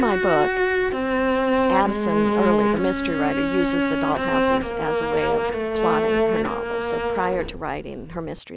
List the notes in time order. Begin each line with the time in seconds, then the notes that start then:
0.00 F#4
0.92 C4
1.84 G#3
2.77 C#4
4.16 C4
4.61 A#3
5.53 A3
6.46 A#3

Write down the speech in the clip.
my book, Addison Early, the mystery writer, uses the dollhouses as a way of plotting her novels. So prior to writing her mystery